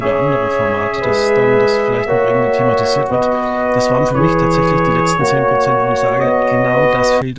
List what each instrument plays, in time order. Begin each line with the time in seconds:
0.00 tuba C#4, trombone G#4, horn C#5, trumpet E5
1.01 tuba G#3, horn B4
2.05 tuba A#3, trombone F#4, horn C#5
3.09 tuba B3, horn B4, trumpet D#5
4.14 tuba E3, trombone G#4, trumpet C#5
5.18 tuba A#3, trombone F#4, horn C#5
6.19 tuba B3, trumpet D#5
6.72 horn B4